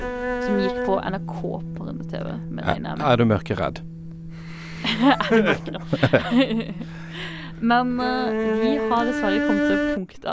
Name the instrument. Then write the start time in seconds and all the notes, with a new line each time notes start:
cello
0.00 B3
0.98 E3
8.00 A3
8.98 D4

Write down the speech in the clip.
Som gikk på NRK på Rønne-TV. med Er, er du mørkeredd? Men uh, vi har dessverre kommet til punktet